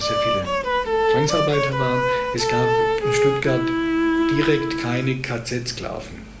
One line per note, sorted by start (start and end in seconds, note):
0.00 0.43 D5
0.45 0.64 C#5
0.64 0.85 B4
0.85 1.28 A4
1.28 1.50 D5
1.52 1.71 C#5
1.71 2.35 B4
2.38 3.00 A4
3.00 3.43 G#4
3.45 5.16 E4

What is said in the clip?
sehr viele Zwangsarbeiter waren. Es gab in Stuttgart direkt keine KZ-Sklaven,